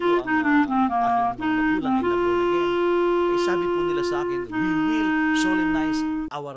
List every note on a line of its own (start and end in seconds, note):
0.00 0.21 F4
0.24 0.43 D#4
0.43 0.65 D4
0.67 0.88 C4
0.88 1.33 A#3
1.38 1.80 D#4
1.80 2.01 C4
2.01 4.47 F4
4.49 6.28 D#4